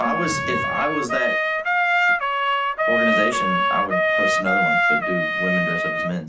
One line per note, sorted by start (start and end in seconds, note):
0.01 1.08 C#5
1.08 1.64 D#5
1.65 2.20 F5
2.20 2.75 C#5
2.77 3.32 D#5
3.32 3.87 C#5
3.89 4.45 D#5
4.45 5.01 F5
5.01 6.12 D#5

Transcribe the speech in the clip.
I was if I was that organization, I would host another one, but do women dress up as men